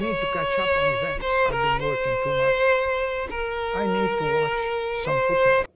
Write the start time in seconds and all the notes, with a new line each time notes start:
0.00 C#5
1.21 C5
1.51 A#4
1.79 C5
3.29 A#4
5.04 C5